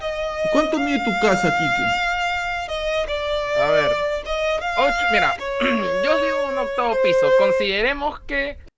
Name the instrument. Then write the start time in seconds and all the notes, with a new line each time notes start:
violin
0.00 D#5
0.76 F5
2.68 D#5
3.07 D5
4.25 D#5
4.60 F5
5.39 C#5
6.91 C5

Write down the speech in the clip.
¿Cuánto mide tu casa, Quique? A ver, ocho, mira, yo vivo en un octavo piso. Consideremos que